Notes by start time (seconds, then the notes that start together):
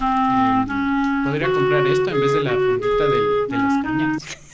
0.00 C4
0.66 C#4
1.41 F#4
2.09 G#4
2.45 F#4
2.79 G#4
3.48 C#4
3.83 D#4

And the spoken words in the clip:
em, podría comprar esto en vez de la fundita del- de las cañas.